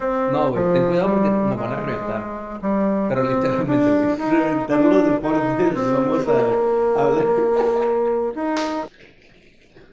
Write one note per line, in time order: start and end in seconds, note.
0.00 0.51 C4
0.54 1.04 F3
1.04 1.55 G3
1.55 2.60 G#3
2.61 3.13 G3
3.13 3.65 C4
3.66 4.17 D4
4.17 4.69 D#4
4.69 5.21 D4
5.22 5.74 D#4
5.74 6.25 C4
6.25 8.33 A#3
8.34 8.86 D#4